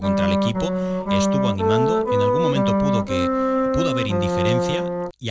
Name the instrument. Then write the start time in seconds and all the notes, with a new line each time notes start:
bassoon
0.00 G3
0.53 F#3
1.04 G3
1.58 A3
2.04 B3
2.53 G3
3.06 C4
4.08 F3